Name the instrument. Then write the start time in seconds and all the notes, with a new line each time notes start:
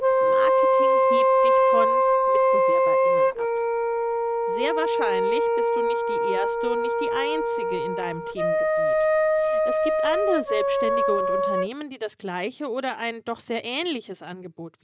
saxophone
0.00 C5
3.34 A#4
8.35 D#5
10.44 C#5